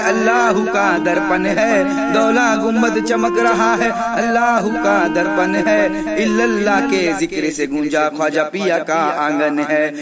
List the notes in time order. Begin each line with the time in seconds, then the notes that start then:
0.00 F#4
0.77 D#4
1.57 C#4
2.73 D#4
3.10 F4
3.87 A#3
4.66 D#4
6.23 F4
6.63 C#4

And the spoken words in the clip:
अल्लाह का दर्पण है। दौला गुंबद चमक रहा है, अल्लाह का दर्पण है। इल्लल्लाह के ज़िक्र से गूंजा ख्वाजा पिया का आँगन है।